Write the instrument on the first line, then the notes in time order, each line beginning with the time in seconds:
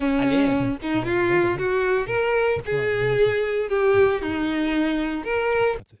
violin
0.00 C#4
0.82 D#4
1.05 F4
1.58 F#4
2.06 A#4
2.65 G#4
3.69 G4
4.22 D#4
5.23 A#4